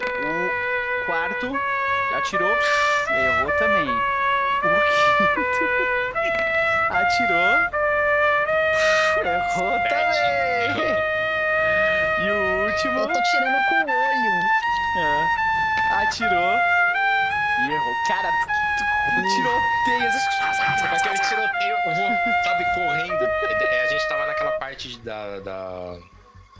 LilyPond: \new Staff \with { instrumentName = "trumpet" } { \time 4/4 \tempo 4 = 78 b'2 cis''4 d''4 | e''8 d''8 cis''4 d''4 b'4 | e''4 f''4 d''4 dis''4 | f''2 dis''2~ |
dis''4 f''8 g''8 a''4 ais''4 | a''4 f''4 g''8 gis''8 ais''4 | gis''4 ais''4 g''2 | f''2 dis''2 | }